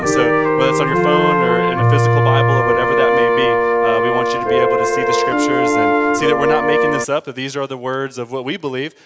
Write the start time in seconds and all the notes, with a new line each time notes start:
0.00 D#3 G4 A#4 D5
0.45 C5
0.87 F3 F4 A4
1.76 A#2 A#4 D5
2.66 A#3
4.43 A3 C5
4.88 A#4
5.29 D4 A4 F5
6.19 A#3 A#4 D5